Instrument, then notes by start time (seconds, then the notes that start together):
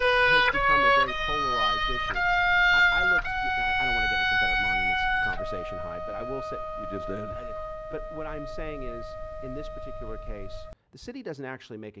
oboe
0.00 B4
0.53 C#5
1.07 D#5
2.14 F5
3.23 F#5
5.36 D#5